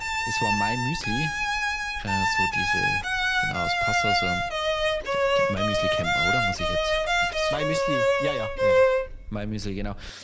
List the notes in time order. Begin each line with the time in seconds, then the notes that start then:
0.00 A5
1.02 G#5
2.06 A5
2.51 G#5
3.03 F#5
3.53 F5
4.50 D#5
5.05 C#5
5.56 D#5
6.03 F5
6.58 D#5
7.06 F5
7.32 D#5
7.58 C#5
8.56 C5